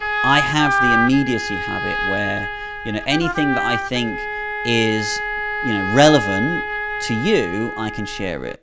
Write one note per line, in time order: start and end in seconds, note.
0.00 0.56 G#4
0.57 1.10 G4
1.10 3.07 G#4
3.09 3.20 G4
3.20 3.34 F4
3.34 3.90 G4
3.93 8.56 G#4